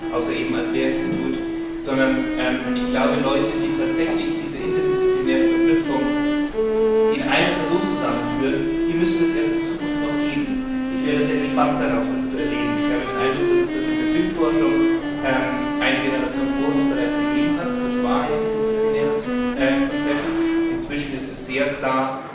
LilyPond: \new Staff \with { instrumentName = "viola" } { \time 4/4 \tempo 4 = 92 e'2. dis'4 | b4 e'2 fis'4 | e'4 d'4 a4 d'4~ | d'4 e'2 d'4 |
c'2. d'4 | g'8 f'8 dis'4 e'4 d'4~ | d'4 cis'4 d'4 b4 | a4. b8 cis'8 d'8 e'4 | }